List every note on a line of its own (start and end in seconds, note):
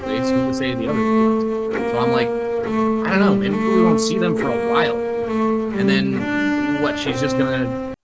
0.00 0.86 C4
0.86 1.74 A3
1.76 2.65 A#3
2.65 3.09 A3
3.11 3.52 G3
3.52 4.40 A3
4.42 5.28 A#3
5.28 5.72 A3
5.72 6.16 G3
6.19 7.07 D4
7.09 7.94 C4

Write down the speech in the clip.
place. Who's to say the others didn't? So I'm like, I don't know. Maybe we won't see them for a while. And then what? She's just gonna